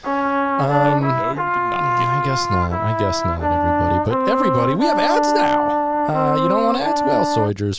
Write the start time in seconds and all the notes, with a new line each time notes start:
0.05 C#4
0.68 D4
1.01 E4
1.37 F4
2.71 E4
3.40 D4
4.10 C4
4.78 D4
6.12 C4
6.82 D4